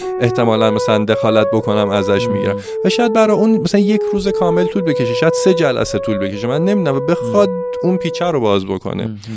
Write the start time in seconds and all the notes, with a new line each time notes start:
0.00 F#4
0.52 B4
1.07 C#5
1.58 B4
2.64 A4
3.71 G#4
4.22 A4
4.73 B4
5.79 C#5
6.32 B4